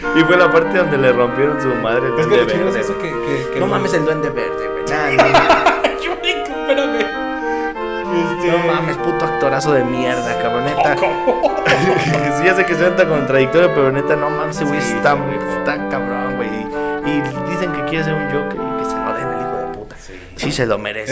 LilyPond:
<<
  \new Staff \with { instrumentName = "flute" } { \time 4/4 \tempo 4 = 97 ais'2 dis''4 d''4 | dis''2 d''4 dis''4~ | dis''2 f''8 g''4.~ | g''8 a''2 g''4. |
f''4. a''4 g''4 f''8~ | f''8 e''2 d''4 b'8~ | b'8 c''4 b'4 a'4. | d''4 b'4 a'4 g'4 | }
  \new Staff \with { instrumentName = "oboe" } { \time 4/4 f'4 g'4. a'8 ais'4~ | ais'1~ | ais'2~ ais'8 dis''4. | g'8 c''8 ais'8 c''8 d''16 e''16 d''4 c''8~ |
c''2~ c''8 cis''4 d''8~ | d''4. cis''4 a'4 g'8~ | g'8 a'4 g'4. fis'8 g'8 | a'8 fis'8 g'4 e'2 | }
  \new Staff \with { instrumentName = "clarinet" } { \time 4/4 d'2 dis'4 f'4 | g'4 f'8 g'8 gis'8 ais'16 gis'16 g'4~ | g'2 gis'8 ais'4 dis'8~ | dis'8 f'2. e'8~ |
e'8 a'4 f'4 g'4 a'8~ | a'8 ais'4 a'8 g'8 fis'4 d'8~ | d'1~ | d'2 c'4 b4 | }
  \new Staff \with { instrumentName = "bassoon" } { \time 4/4 ais4 g4 c'4 ais4 | g8 gis8 ais2 dis4~ | dis2~ dis8 dis'8 d'8 c'8 | ais8 a8 g8 f4 ais4 c'8~ |
c'8 f4 f'4 e'4 d'8~ | d'8 g4 a4 d4 g8~ | g8 fis4 g4. d8 e8 | fis8 d8 g4 a4 e4 | }
>>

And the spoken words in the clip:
Y fue la parte donde le rompieron su madre el es duende es verde. eso güey. que... que, que no mames el duende verde, güey. Nah, no, Yo, espérame. Este... no mames, puto actorazo de mierda, cabroneta. ¿Cómo? sí, ya sé que suena tan contradictorio, pero neta, no mames, ese güey Sí, está, cabrón, güey. Y, y dicen que quiere ser un Joker y que se lo den al hijo de puta. Sí. Sí, se lo merece.